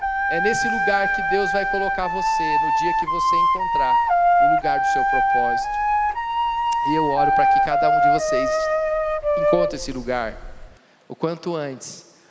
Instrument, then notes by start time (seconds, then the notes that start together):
flute
0.00 G5
2.01 A5
3.06 C6
3.58 A#5
4.08 F5
4.62 G5
5.61 G#5
6.14 A#5
7.16 G5
7.69 F5
8.18 D#5
9.22 D5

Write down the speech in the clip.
É nesse lugar que Deus vai colocar você, no dia que você encontrar o lugar do seu propósito. E eu oro para que cada um de vocês encontre esse lugar o quanto antes.